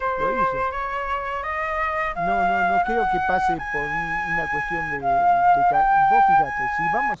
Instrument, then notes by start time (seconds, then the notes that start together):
flute
0.00 C5
0.71 C#5
1.43 D#5
2.15 F5
2.83 F#5
3.57 G#5
5.01 F5
5.72 G5
6.43 G#5